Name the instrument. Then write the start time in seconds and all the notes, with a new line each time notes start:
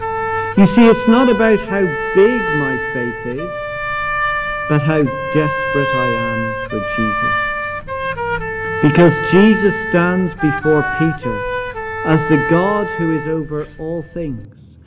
oboe
0.00 A4
0.55 B4
1.66 A4
3.37 D5
5.04 C5
6.69 D5
7.87 C5
8.16 A#4
8.39 A4
10.38 G4
10.61 F#4
11.22 B4
11.74 A4